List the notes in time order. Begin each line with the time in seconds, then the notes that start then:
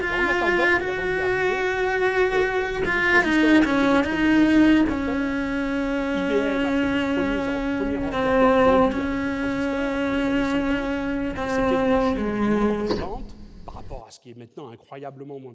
0.00 F4
0.80 F#4
2.85 F4
3.23 D#4
3.64 C#4
4.04 D#4
4.89 C#4
8.12 C4
8.92 C#4
11.36 C4
12.16 G#3